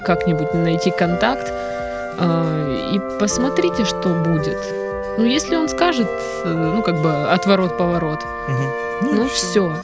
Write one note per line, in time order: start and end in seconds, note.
0.00 1.08 A3
0.00 1.08 A4
0.00 1.06 C5
0.00 2.18 F5
1.06 2.17 B3
1.06 3.27 G4
1.06 2.15 D5
2.19 3.28 C4
2.19 4.35 C5
2.19 3.28 E5
3.28 4.38 F3
3.28 4.37 A4
3.28 5.46 D5
4.35 5.47 G3
4.35 6.55 G4
4.35 5.44 B4
5.46 6.01 C4
5.46 7.65 C5
5.46 6.55 E5
6.02 6.56 A#3
6.55 7.65 A3
6.55 9.82 F4
6.55 7.64 F5
7.64 9.82 A#3
7.64 9.82 A#4
7.64 9.82 D5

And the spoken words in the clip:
как-нибудь найти контакт а, и посмотрите, что будет. Ну, если он скажет, э, ну, как бы отворот-поворот, Мгм. ну, и все.